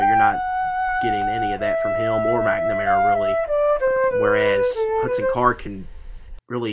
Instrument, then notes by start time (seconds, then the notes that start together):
flute
0.00 G5
0.31 F#5
1.58 E5
2.85 F5
3.15 E5
3.47 D5
3.80 C5
4.10 B4
4.75 A4
5.06 B4
5.20 C5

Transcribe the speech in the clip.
you're not getting any of that from him or McNamara really. Um, whereas Hudson Card can really